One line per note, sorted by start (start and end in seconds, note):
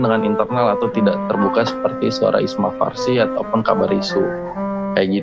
0.00 0.45 A3
0.47 0.92 B3
0.92 1.33 G3
1.33 2.93 C4
2.95 3.16 B3
3.16 3.38 C4
3.41 3.64 G#3
3.64 3.85 A3
3.85 4.07 G3
4.07 4.53 F3
4.54 4.99 G3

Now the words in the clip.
dengan internal atau tidak terbuka seperti suara Isma Farsi ataupun kabar isu kayak